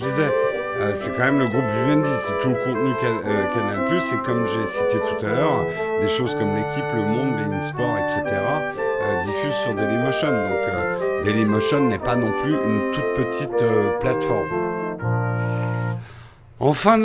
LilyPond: <<
  \new Staff \with { instrumentName = "trumpet" } { \time 4/4 \tempo 4 = 120 d''2 e''2 | d''4 e''8 c''4 d''4 e''8~ | e''8 d''2 e''4.~ | e''8 fis''2~ fis''8 g''8 a''8~ |
a''8 g''4 a''4 ais''8 a''8 g''8~ | g''8 f''4. dis''8 d''8 c''4 | d''4 dis''2 d''4 | c''2 ais'2 | }
  \new Staff \with { instrumentName = "horn" } { \time 4/4 b'8 c''8 d''2 c''4~ | c''8 b'4 a'4 g'8 f'8 e'8~ | e'8 a'4 b'4 gis'4 a'8~ | a'2.~ a'8 d''8~ |
d''4. c''4 d''4 dis''8~ | dis''4 d''8 c''4 ais'8 a'4 | g'2 f'2 | g'4 f'8 dis'8 d'2 | }
  \new Staff \with { instrumentName = "trombone" } { \time 4/4 g'2~ g'8 e'8 a'4~ | a'8 e'2 d'4 c'8~ | c'4. b8 a8 b4 a8~ | a8 d'2. fis'8~ |
fis'8 g'4. fis'8 g'4.~ | g'8 c''8 ais'8 a'8 g'4. f'8 | dis'8 d'8 c'2 ais4~ | ais4 a4 f2 | }
  \new Staff \with { instrumentName = "tuba" } { \time 4/4 g8 a8 b8 g8 c'8 b8 a8 g8 | fis8 gis4 a4 b4 c'8~ | c'8 fis4 gis4 e4 a8~ | a8 d2. d'8~ |
d'8 b4 a4 g4 c'8 | ais8 a8 g8 f8 g4 a4 | b4 c'4 a4 ais4 | dis4 f4 ais,2 | }
>>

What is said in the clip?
disais. Euh, c'est quand même le groupe Vivendi, c'est tout le contenu euh, Canal+, et comme j'ai cité tout à l'heure, des choses comme l'équipe, Le Monde, Bein Sport, etc., euh, diffusent sur Dailymotion. Donc Dailymotion n'est pas non plus une toute petite plateforme. En fin de